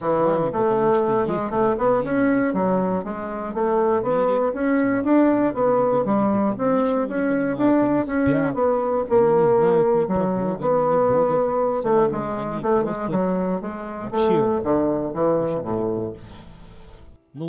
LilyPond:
\new Staff \with { instrumentName = "bassoon" } { \time 4/4 \tempo 4 = 119 e4 a4. gis8 a8 b8 | cis'4 fis4 gis4 a4 | b4 cis'4 d'4 b4 | g4 c'4 cis'4 d'4 |
cis'4 b4 ais2 | fis4 b2~ b8 a8 | gis4 a8 gis8 fis4 gis4 | a4 d4 e4 a,4 | }